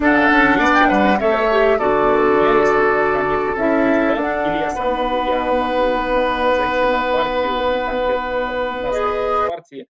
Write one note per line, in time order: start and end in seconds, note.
0.00 0.29 D4
0.00 1.17 D4
0.00 0.58 A4
0.00 0.74 F#5
0.31 0.61 C#4
0.58 0.90 B3
0.58 0.88 D5
0.74 0.89 G5
0.88 1.20 G3
0.88 1.18 B4
0.88 1.19 F#5
1.19 1.79 A3
1.19 1.49 A4
1.19 1.78 C#5
1.19 1.78 E5
1.51 1.79 G4
1.78 3.55 D3
1.78 3.57 F#4
1.78 4.74 A4
1.78 3.57 D5
3.55 4.14 C#4
3.55 4.17 E4
3.55 4.15 E5
4.15 4.75 D4
4.15 4.76 D4
4.15 8.90 F#5
4.74 9.50 B3
4.74 8.92 D#4
4.74 9.50 B4
8.90 9.50 G#4
8.90 9.50 D#5